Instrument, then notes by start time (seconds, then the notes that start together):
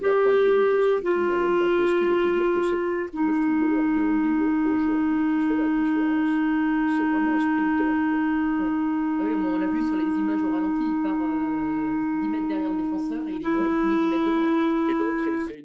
clarinet
0.00 G4
1.02 F4
3.13 D#4
13.42 E4